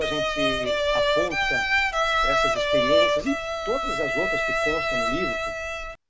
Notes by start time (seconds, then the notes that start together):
0.01 D#5
0.65 D5
1.30 G5
1.92 E5
2.55 D5
3.25 E5